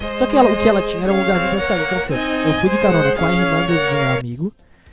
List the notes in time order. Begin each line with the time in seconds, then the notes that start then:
0.00 G#3 G#4 C5 D#5
1.05 C#4 C#5 F5
1.34 C4
1.56 A#3 A#4 F#5
2.08 C4 D#4 D#5 G#5
2.62 G#3 G#4 C5
2.89 F#5
3.15 C#4 C#5 F5
3.68 A#3 A#4 F#5
3.94 F5